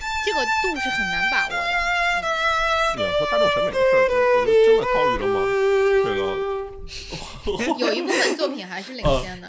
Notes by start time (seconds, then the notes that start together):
0.00 A5
0.75 G5
1.50 F5
2.22 E5
2.97 D5
3.72 C5
4.08 B4
4.45 A4
4.82 B4
5.21 G4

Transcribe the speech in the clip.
这个度是很难把握的。嗯，你要说大众审美这事儿，就是我觉得真的高于了吗？这个有一部分作品还是领先的。